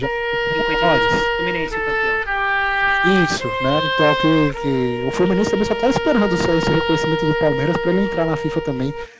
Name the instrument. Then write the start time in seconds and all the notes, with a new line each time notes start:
oboe
0.02 A#4
1.70 A4
2.26 G4
3.40 C5
4.53 A#4